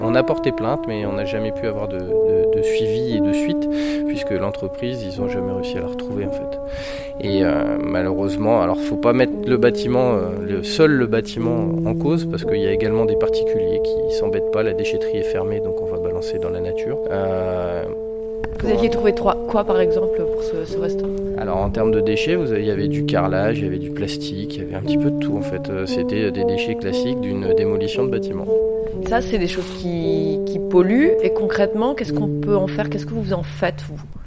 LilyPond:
\new Staff \with { instrumentName = "tuba" } { \time 4/4 \tempo 4 = 58 e'4 cis'4 a4 d'4 | cis'4 b4 cis'4 d'4~ | d'4 gis2 e4 | a1~ |
a2 ais4 a4 | g4 a4 d2 | d'8 cis'8 b8 ais8 b8 a8 g8 a8 | fis4 g4 a4 d4 | }